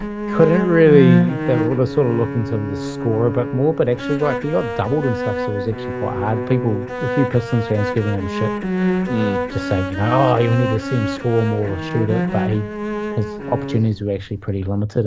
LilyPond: \new Staff \with { instrumentName = "cello" } { \time 4/4 \tempo 4 = 139 gis2 f4 dis4 | cis1~ | cis4~ cis16 cis'8 b8 ais4 b8.~ | b4~ b16 b,2~ b,8. |
b4 ais4 b8 ais8 gis4 | fis4 b4 cis'4 dis'4 | c'4 cis'4 ais4 dis4 | f8 fis8 gis2 cis4 | }